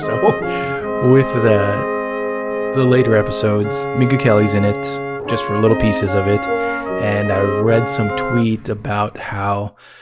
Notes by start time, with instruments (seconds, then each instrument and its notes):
0.00 tuba G#3, trombone C4, horn G#4, trumpet D#5
0.20 tuba F#3
0.41 tuba F3, trombone C#4, trumpet F5
0.62 tuba C#3
0.80 tuba G#3, trombone C4, trumpet D#5
3.62 tuba C#3, trombone C#4, trumpet F5
5.24 tuba C#4, trombone F4, trumpet C#5
5.64 tuba C4, trombone D#4, trumpet D#5
6.04 trombone C#4, tuba C#4, trumpet F5
6.47 tuba A#3, horn A#4
6.85 tuba F#3, trumpet D#5
7.25 tuba G#3, trombone C4, horn G#4
7.66 tuba C#3, trombone C#4, trumpet F5
8.06 trombone C4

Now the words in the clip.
So with the the later episodes, Minka Kelly's in it just for little pieces of it, and I read some tweet about how